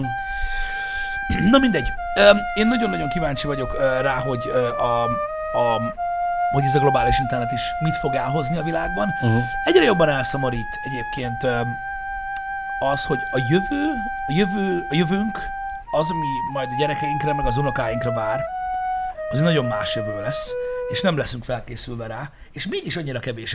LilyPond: \new Staff \with { instrumentName = "flute" } { \time 4/4 \tempo 4 = 91 g''2. f''4~ | f''4 dis''2 d''4 | dis''4 f''4 g''4 f''4~ | f''4 g''2. |
gis''4 g''2.~ | g''1 | ais''4 gis''2 e''4 | fis''4 dis''2 b'4 | }